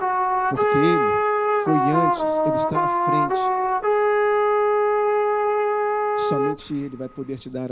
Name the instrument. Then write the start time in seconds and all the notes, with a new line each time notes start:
trombone
0.00 F#4
0.57 G#4
1.66 F#4
1.93 F4
2.17 D#4
2.74 F4
3.29 F#4
3.83 G#4